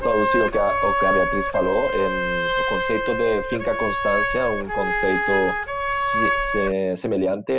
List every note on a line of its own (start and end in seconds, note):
0.00 0.51 C5
0.51 1.53 C#5
1.53 3.59 C5
3.59 4.62 C#5
4.67 5.66 G#4
5.66 6.70 C#5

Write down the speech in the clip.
traduzir o que a, o que a Beatriz falou. Eh, o conceito de Finca Constância é um conceito semelhante